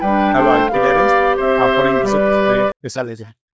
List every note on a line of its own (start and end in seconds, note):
0.00 0.35 G3
0.00 0.70 D4
0.00 0.34 B4
0.00 0.67 G5
0.36 0.70 A3
0.36 0.70 C5
0.68 1.38 B3
0.68 2.72 G4
0.68 1.36 D5
0.68 1.35 F5
1.36 2.02 C4
1.36 2.04 C5
1.36 2.05 E5
2.02 2.70 G3
2.02 2.72 B4
2.02 2.72 D5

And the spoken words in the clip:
hablo de alquileres, a lo mejor incluso te sale, ya.